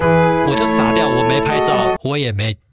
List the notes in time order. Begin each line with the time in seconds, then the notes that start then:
0.00 E3 E4 G#4 B4
0.50 A3 A4 C#5
1.47 G#3 F#4 D#5
1.73 F#3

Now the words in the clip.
我就傻掉，我没拍照，我也没